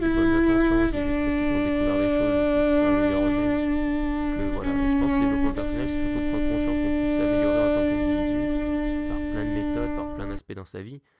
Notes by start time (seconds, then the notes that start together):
0.00 E4
0.92 D4
4.62 C#4
5.55 D4